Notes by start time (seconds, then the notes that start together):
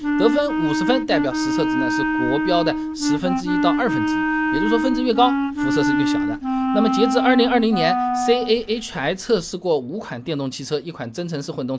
0.00 D4
0.44 D#4
1.06 D4
1.27 D#4
2.97 D4
3.20 C4
3.43 D4
3.83 D#4
5.10 C#4
5.53 D4
6.40 C4
7.68 B3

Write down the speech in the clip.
得分五十分，代表实测值呢是国标的十分之一到二分之一。也就是说，分值越高，辐射是越小的。那么截至二零二零年，CAHI 测试过五款电动汽车，一款增程式混动。